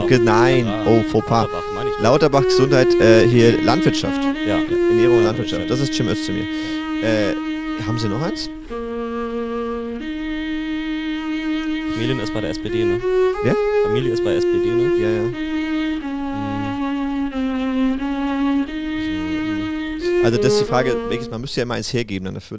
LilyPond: \new Staff \with { instrumentName = "viola" } { \time 4/4 \tempo 4 = 90 f'4 dis'8. gis'4.~ gis'16 fis'8 | f'4 dis'4 cis'8 dis'8 f'4 | dis'1~ | dis'4 ais2 dis'4~ |
dis'2. f'8 fis'8 | gis'4 f'2 dis'4 | cis'2 c'4 cis'4 | dis'2 f'8 gis8 ais4 | }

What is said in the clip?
Lauterbach. Nein. Ah. Oh, Fauxpas. Lauterbach, meine ich doch. Lauterbach Gesundheit, äh, hier. Landwirtschaft. Ja. Ja. Ernährung und Ja, Landwirtschaft. Cem. Das ist Cem Özdemir. Äh, haben Sie noch eins? Familien ist bei der SPD, ne? Wer? Familie ist bei SPD, ne? Ja, ja. Hm. Ich, äh, also das ist die Frage, welches, man müsste ja immer eins hergeben dann dafür.